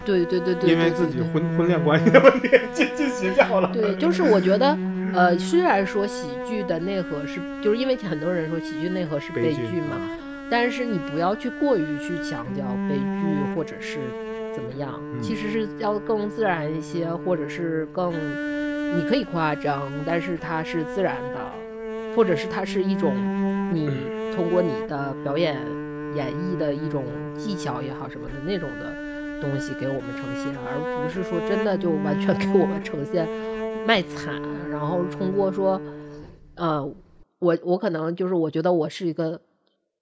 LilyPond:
\new Staff \with { instrumentName = "cello" } { \time 4/4 \tempo 4 = 53 b4 e4 b4 fis4~ | fis4 b4 cis'4 dis'4 | e'4 cis'4 d'4 g4 | a4 d2. |
d'4 cis'4 b4 a4 | g4 a4 d2~ | d4 d'4. cis'8 b8 a8 | g4 a4 d2 | }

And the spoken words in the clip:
对对对对，因为自己婚婚恋关系的问题进进邪教了。对，就是我觉得呃，虽然说喜剧的内核是，就是因为很多人说喜剧内核是悲剧嘛，但是你不要去过于去强调悲剧或者是怎么样，其实是要更自然一些，或者是更。你可以夸张，但是它是自然的，或者是它是一种你通过你的表演演绎的一种技巧也好什么的那种的东西给我们呈现，而不是说真的就完全 给我们呈现卖惨，然后通过说，呃，我我可能就是我觉得我是一个